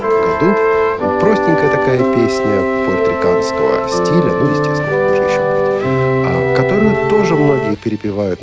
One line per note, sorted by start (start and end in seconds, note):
0.00 0.99 A3
0.00 0.97 E4
0.00 0.97 A4
0.00 0.99 C5
0.97 1.96 B3
0.97 1.94 D4
0.97 2.90 G4
0.97 1.97 D5
1.97 2.94 C4
1.97 4.87 C4
1.97 3.90 E5
2.90 3.91 A3
2.90 4.84 A4
3.90 4.38 F3
3.90 5.80 D5
4.38 4.85 D3
4.85 5.82 G3
4.85 5.80 B3
4.85 7.75 G4
5.80 6.81 C3
5.80 6.29 C4
5.80 7.73 E5
6.29 6.78 B3
6.81 7.75 C#3
6.81 7.75 A3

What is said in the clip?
году. Простенькая такая песня, пуэрториканская, классического стиля, ну, естественно, какой же еще быть, а, которую тоже многие перепевают.